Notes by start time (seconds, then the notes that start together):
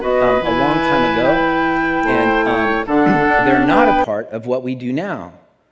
0.00 B3 F#4 B4 D#5
0.41 E3 E4 G#5
1.23 G5
2.02 A3 C5
2.45 C#5
2.86 D3 D4 A4 F#5
3.28 D4
3.46 C#4
3.66 B3 B4 G5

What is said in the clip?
um, a long time ago, and um, they're not a part of what we do now.